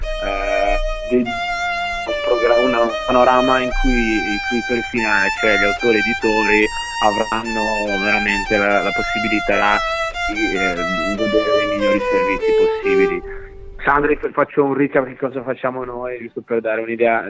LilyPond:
\new Staff \with { instrumentName = "violin" } { \time 4/4 \tempo 4 = 145 dis''2. f''4~ | f''4 d''2 dis''4~ | dis''4 g''2. | a''4 f''4 g''4 a''4 |
ais''2 a''4 g''4 | a''8 g''8 f''2 e''4~ | e''8 f''8 g''8 f''8 e''4 d''4~ | d''8 c''8 b'4 a'4 g'4 | }